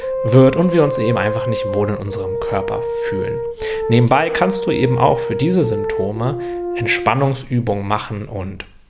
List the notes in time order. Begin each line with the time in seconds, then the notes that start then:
0.00 C5
2.06 A#4
3.57 A4
4.10 A#4
5.59 A4
6.13 F4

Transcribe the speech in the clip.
wird und wir uns eben einfach nicht wohl in unserem Körper fühlen. Nebenbei kannst du eben auch für diese Symptome Entspannungsübungen machen und